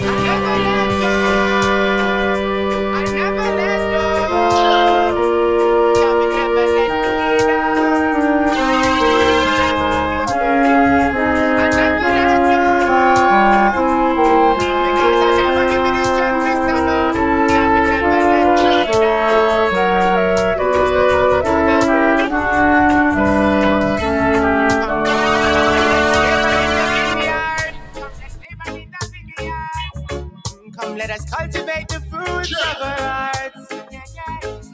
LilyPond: <<
  \new Staff \with { instrumentName = "flute" } { \time 4/4 \tempo 4 = 70 d''1 | dis''4 f''4 d''2 | g''2. gis''4 | f''4 dis''4 f''4 g''4 |
gis''8 g''8 gis''4 g''2 | a''4 f''4 e''4 fis''8 e''8 | d''4 e''4 fis''4 e''4~ | e''4 d''2. | }
  \new Staff \with { instrumentName = "oboe" } { \time 4/4 b'1 | ais'4 c''4 ais'2~ | ais'2 c''2 | gis'2. cis''4 |
c''2.~ c''8 ais'8 | a'4. b'8 cis''2 | b'4 a'8 g'8 fis'4 b'4 | a'8 g'8 fis'2. | }
  \new Staff \with { instrumentName = "clarinet" } { \time 4/4 g'1~ | g'4 f'2. | dis'1 | cis'4 dis'4 f'2 |
e'4 f'2 e'4~ | e'4 f'4 a'4 ais'4 | fis'4 e'4 d'2 | cis'4 a2. | }
  \new Staff \with { instrumentName = "bassoon" } { \time 4/4 g1~ | g4 a4 ais2 | dis4 dis'8 d'8 c'8 ais8 gis4 | cis'4 c'4 cis'4 c'8 g8 |
c'8 ais8 gis8 ais8 c'2 | cis'4 d'4 a4 fis4 | b4 cis'4 d'4 g4 | a4 d2. | }
>>